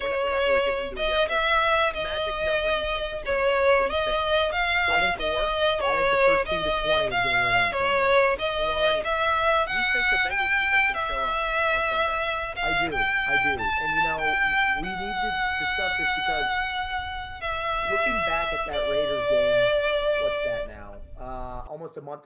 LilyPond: \new Staff \with { instrumentName = "violin" } { \time 4/4 \tempo 4 = 93 cis''4. dis''8 e''4 dis''4~ | dis''4 cis''4 dis''4 f''4 | dis''4 cis''4 dis''4 f''4 | cis''4 dis''4 e''4 fis''4 |
g''4 e''2~ e''8 f''8 | g''4 a''4 g''4 fis''4~ | fis''2. e''4~ | e''4 d''2. | }